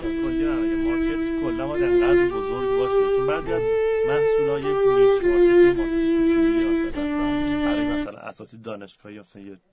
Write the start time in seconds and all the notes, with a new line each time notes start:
0.02 E4
1.74 F4
2.30 G4
3.46 A4
4.63 G4
5.20 F4
5.75 E4
6.94 D4